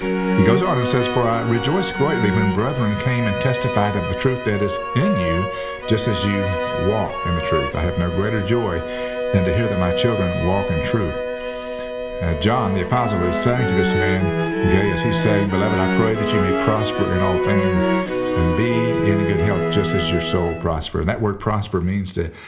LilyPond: <<
  \new Staff \with { instrumentName = "violin" } { \time 4/4 \tempo 4 = 93 ais'4 dis''4 fis''2 | dis''2. cis''4~ | cis''4 dis''2 cis''4 | dis''1~ |
dis''1 | e''4 fis''4 gis''2 | fis''4 e''4 dis''4 cis''4 | b'2 e''2 | }
  \new Staff \with { instrumentName = "violin" } { \time 4/4 fis'2. ais'4 | b'2. cis''4~ | cis''4 b'2 cis''4 | b'1~ |
b'1~ | b'4 a'4 gis'8 a'8 b'4 | ais'4 gis'4 fis'8 b'4 ais'8 | fis'4 gis'2. | }
  \new Staff \with { instrumentName = "viola" } { \time 4/4 cis'4 b4 cis'4 fis'4~ | fis'1~ | fis'1~ | fis'1~ |
fis'1 | b4 cis'8 dis'8 e'4. dis'8 | cis'4 b8 cis'8 dis'16 e'16 fis'4 e'8 | dis'4 e'4 b2 | }
  \new Staff \with { instrumentName = "cello" } { \time 4/4 fis4 b4 ais4 fis4 | b2. ais4~ | ais4 b2 ais4 | b1~ |
b2. a4 | gis4 fis4 e8 fis8 e4 | fis4 gis8 ais8 b4 fis4 | b,4 e2. | }
>>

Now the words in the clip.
He goes on and says, For I rejoice greatly when brethren came and testified of the truth that is in you, just as you walk in the truth. I have no greater joy than to hear that my children walk in truth. Uh, John the apostle is saying to this man, Gaius, he's saying, Beloved, I pray that you may prosper in all things and be in good health just as your soul prosper. And that word prosper means to